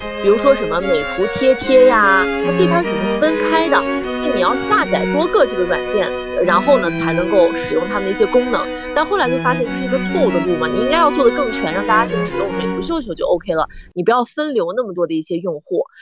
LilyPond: <<
  \new Staff \with { instrumentName = "violin" } { \time 4/4 \tempo 4 = 149 dis''2 f''4 fis''4~ | fis''4 f''4 cis''4 dis''4 | b'4 cis''4 dis''4 fis''4~ | fis''4 dis''2. |
e''4 g''4 fis''2~ | fis''2. gis''4 | fis''4. e''8 dis''4. b'8 | fis''4. f''16 dis''16 cis''8 b'8 ais'4 | }
  \new Staff \with { instrumentName = "violin" } { \time 4/4 c''2 cis''2 | c''4 gis'2 ais'4 | gis'4. fis'2~ fis'8 | ais'4 b'2.~ |
b'1~ | b'1~ | b'4 ais'4 fis'2~ | fis'4 b'4 cis''8 f'8 fis'4 | }
  \new Staff \with { instrumentName = "viola" } { \time 4/4 gis'2. ais'4 | dis'4 cis'2 ais4 | dis'4 cis'4 b4 cis'4 | fis'1 |
b4 e'2 dis'4~ | dis'2. e'8 dis'8 | cis'8 b8 cis'4 b2~ | b8 cis'8 dis'4 gis8 cis'4. | }
  \new Staff \with { instrumentName = "cello" } { \time 4/4 gis2 cis'8 c'8 ais4 | gis4 cis'4 f4 g4 | gis4 ais4 b4 ais4 | fis4 b2. |
g8 fis8 e4 b2~ | b2. e4 | fis2 b,4 b4~ | b8 ais8 gis8 fis8 f8 cis8 fis4 | }
>>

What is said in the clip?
比如说什么美图贴贴呀，它最开始是分开的，你要下载多个这个软件。然后呢，才能够使用他们的一些功能。但后来就发现这是一个错误的路嘛，你应该要做的更全，让大家就只用美图秀秀就 OK 了，你不要分流那么多的一些用户。